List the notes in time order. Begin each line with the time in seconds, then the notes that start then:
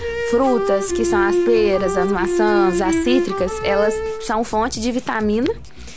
0.00 A#4
0.45 G4
0.88 F4
1.72 G4
2.18 F4
2.83 E4
3.05 F4
3.29 G4
3.46 A4